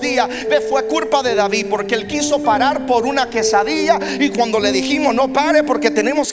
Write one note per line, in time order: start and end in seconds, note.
0.00 0.41 B3
0.41 1.25 A3
1.26 2.09 G3
2.09 2.51 D4
2.52 2.93 C4
2.93 3.34 A#3
3.36 3.73 A3
3.73 4.56 G3
4.61 5.41 C4
5.41 6.24 D4